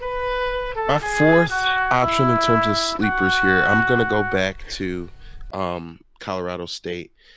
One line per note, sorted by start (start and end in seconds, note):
0.00 0.75 B4
0.75 1.00 A4
1.01 1.49 G#4
1.49 1.99 F#4
2.00 3.00 E4
3.00 4.50 F#4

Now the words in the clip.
My fourth option in terms of sleepers here, I'm going to go back to um, Colorado State.